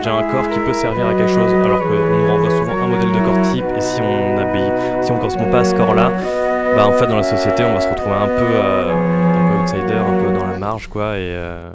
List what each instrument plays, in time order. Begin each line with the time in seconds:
0.00 cello G#3, horn E4, flute G#4 E5
0.49 flute A#4
0.90 cello F#3, horn F#4, flute B4
0.96 flute D#5
1.79 cello E3, horn G#4, flute C#5
2.67 cello F#3, horn F#4, flute A#4
3.12 horn E4
3.54 horn D#4, flute F#4 B4
3.61 cello B2
5.31 cello F#3, horn A#3, flute C#5
6.22 horn B3, cello B3, flute D#5
7.08 cello A#3, horn C#4, flute E5
7.96 horn B3, cello B3, flute D#5
8.85 cello F3, flute G#4 C#5
9.73 cello F#3, horn A#3, flute F#4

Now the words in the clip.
J'ai un corps qui peut servir à quelque chose alors qu'on nous renvoie souvent un modèle de corps type et si on obéit, si on correspond pas à ce corps-là, bah en fait dans la société on va se retrouver un peu, un peu outsider, un peu dans la marge quoi